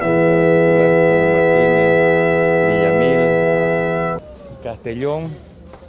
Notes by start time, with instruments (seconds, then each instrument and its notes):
0.00 tuba E3, trombone B3, horn G#4, trumpet E5